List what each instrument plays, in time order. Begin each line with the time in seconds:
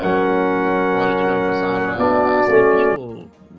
0.00 tuba F#3, trombone C#4, horn A#4, trumpet F#5
1.97 tuba B3, trombone D4, horn F#4, trumpet D5
2.47 tuba A3, trombone C#4